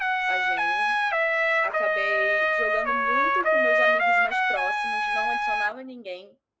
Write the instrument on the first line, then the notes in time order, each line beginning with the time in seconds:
trumpet
0.00 F#5
0.57 G#5
1.12 E5
1.73 D#5
2.85 C#5
3.44 D#5
3.99 F5
4.30 F#5
4.56 G#5